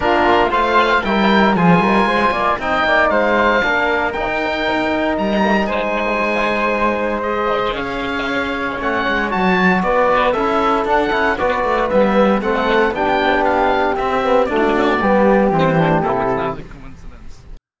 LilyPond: <<
  \new Staff \with { instrumentName = "oboe" } { \time 4/4 \tempo 4 = 116 ais'4 f''4 g''4 gis''4~ | gis''4 g''4 f''2 | g''2 ais''4 gis''4~ | gis''2 dis''4 f''4~ |
f''4 fis''4 a''4 d''4 | e''4 fis''4 d''4 e''4 | fis''4 g''4 f''4 e''4 | d''2 c''4 a'4 | }
  \new Staff \with { instrumentName = "flute" } { \time 4/4 f'4 c''4 ais'4 gis'8 ais'8 | c''8 d''8 dis''8 d''8 c''4 ais'4~ | ais'2. c''4~ | c''2. cis''4~ |
cis''2. b'4 | a'2 b'2 | a'4 g'2. | fis'4 g'2. | }
  \new Staff \with { instrumentName = "trombone" } { \time 4/4 d'4 f'4 e'4 f'4~ | f'4 dis'2 d'4 | dis'1~ | dis'2 gis'2~ |
gis'4 cis'4 fis'2 | e'4 d'8 e'8 fis'4 b4 | c'4 d'2 c'8 b8 | a4 b4 c'8 d'8 e'4 | }
  \new Staff \with { instrumentName = "cello" } { \time 4/4 ais4 a4 g4 f8 g8 | gis8 ais8 c'8 ais8 gis4 ais4 | dis'2 g4 gis4~ | gis2. cis'4~ |
cis'4 a8 gis8 fis4 b4 | cis'4 d'8 cis'8 b8 a8 g4 | a4 b2 c'4 | d'4 g4 e4 c4 | }
>>